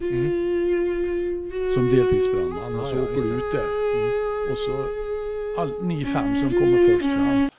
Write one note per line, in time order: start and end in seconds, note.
0.00 1.50 F4
1.50 2.50 F#4
2.50 6.00 G#4
6.04 6.51 C#4
6.51 7.00 F4
7.00 7.49 C#4